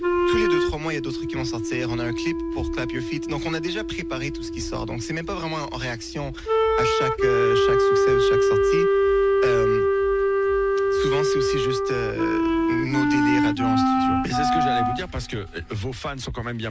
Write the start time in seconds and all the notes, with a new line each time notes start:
0.00 F4
0.71 E4
6.45 A4
7.18 G4
12.15 E4
12.90 D4
13.55 C4
14.29 B3